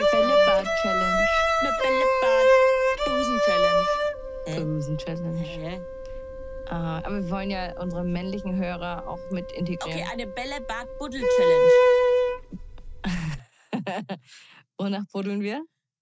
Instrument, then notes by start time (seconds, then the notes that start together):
violin
0.00 D5
0.65 E5
1.79 C5
2.97 D5
4.13 C5
11.21 B4